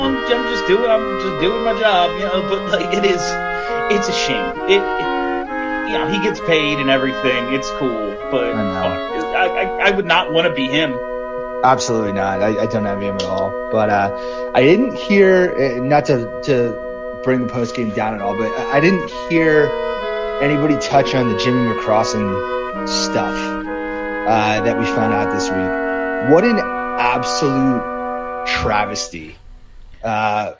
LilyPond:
<<
  \new Staff \with { instrumentName = "flute" } { \time 4/4 \tempo 4 = 66 dis''2. f''4~ | f''4 fis''4 gis''4 dis''4~ | dis''4 e''4 fis''4 dis''4~ | dis''1~ |
dis''1 | cis''4 dis''4 e''4 cis''4 | dis''2 b'4 cis''4 | e''4 d''2. | }
  \new Staff \with { instrumentName = "oboe" } { \time 4/4 ais'4 c''2~ c''8 gis'8 | cis''8 c''8 ais'4 gis'8 ais'8 c''4~ | c''4 cis''2 b'4~ | b'1~ |
b'1 | cis''4 b'2 cis''4~ | cis''8 b'8 ais'4 gis'4 fis'4~ | fis'1 | }
  \new Staff \with { instrumentName = "clarinet" } { \time 4/4 g'2 gis'2~ | gis'4 fis'8 f'8 dis'4 gis'4~ | gis'2 fis'2~ | fis'1~ |
fis'1~ | fis'2 gis'4 fis'4~ | fis'4 dis'2 cis'4~ | cis'4 b2. | }
  \new Staff \with { instrumentName = "bassoon" } { \time 4/4 dis'4 c'8 ais8 gis8 g8 f4 | ais4 dis'8 cis'8 c'8 ais8 gis4~ | gis4 cis'4 ais4 b4~ | b1~ |
b1 | ais4 b8 ais8 gis4 ais4 | b4 g4 gis4 ais4~ | ais4 b2. | }
>>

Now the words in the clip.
I'm, I'm just doing I'm just doing my job, you know. But like, it is, it's a shame. It, it you know, he gets paid and everything. It's cool, but I know. fuck, I, I I would not want to be him. Absolutely not. I, I don't have him at all. But uh, I didn't hear, uh, not to to bring the post game down at all, but I, I didn't hear anybody touch on the Jimmy McCrossin stuff uh, that we found out this week. What an absolute travesty uh,